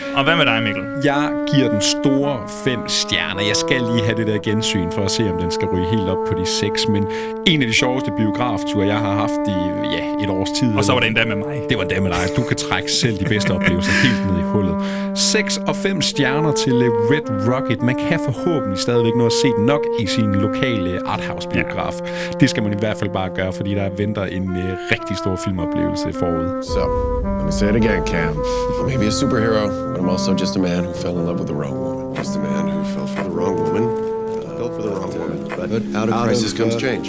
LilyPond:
\new Staff \with { instrumentName = "bassoon" } { \time 4/4 \tempo 4 = 54 cis'4 d'4 gis4 e4 | a2. d'4~ | d'2 d2 | g2~ g8 a8 ais8 c'8 |
d'8 c'8 ais4 c'4 f4~ | f2 f'8 e'8 d'8 c'8 | b8 g8 a8 b8 c'4 g8 f8 | e8 c8 g4 a4 e4 | }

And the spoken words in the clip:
Og hvad med dig, Mikkel? Jeg giver den store fem stjerner. Jeg skal lige have det der gensyn for at se, om den skal ryge helt op på de seks. Men en af de sjoveste biografture, jeg har haft i ja, et års tid. Og så var det endda med mig. Det var endda med dig. Du kan trække selv de bedste oplevelser helt ned i hullet. 6 og 5 stjerner til Red Rocket. Man kan forhåbentlig stadigvæk nå at se den nok i sin lokale arthouse-biograf. Ja. Det skal man i hvert fald bare gøre, fordi der venter en uh, rigtig stor filmoplevelse forud. So, let me say it again, Cam. I may be a superhero, but I'm also just a man who fell in love with the wrong woman. Just a man who fell for the wrong woman. Uh, fell for the wrong woman. But, out of crisis comes change.